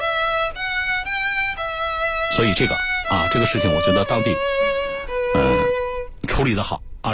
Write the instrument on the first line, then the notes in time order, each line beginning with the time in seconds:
violin
0.00 E5
0.55 F#5
1.05 G5
1.57 E5
2.57 F#5
3.04 E5
3.55 D5
4.05 C#5
5.07 B4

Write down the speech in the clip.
所以这个啊，这个事情，我觉得当地嗯处理的好啊。